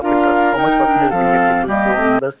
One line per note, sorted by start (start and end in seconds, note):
0.00 0.55 D4
0.00 0.56 F4
0.00 1.09 A#4
0.00 0.56 F5
0.55 1.11 D#4
0.55 0.84 D#4
0.55 1.10 G5
0.84 1.12 D4
1.09 1.67 F3
1.09 1.67 C4
1.09 1.65 A4
1.09 1.66 F5
1.67 1.94 G3
1.67 1.95 A#3
1.67 2.19 G4
1.67 2.19 D#5
1.95 2.19 A3
1.95 2.19 C4